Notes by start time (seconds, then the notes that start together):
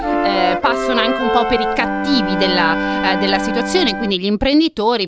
0.00 D4 F4 A4 F5
0.30 B4
0.60 C4 G4 C5 E5
0.92 B3
1.04 C4
1.19 A3 A4 F#5
1.75 G3 D4 B4 G5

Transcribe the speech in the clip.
eh, passano anche un po' per i cattivi della, eh, della, situazione, quindi gli imprenditori,